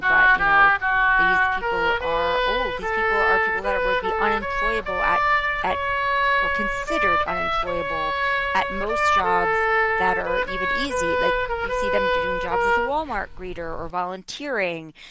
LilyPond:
\new Staff \with { instrumentName = "oboe" } { \time 4/4 \tempo 4 = 149 fis'4 g'4 fis'2 | ais'4 b'2 a'4~ | a'4 b'4 a'4 cis''4 | d''2 cis''2~ |
cis''4 d''4 e''4 cis''4~ | cis''2 d''4 a'4~ | a'4. b'8 cis''4 b'4~ | b'8 ais'8 b'2 ais'4 | }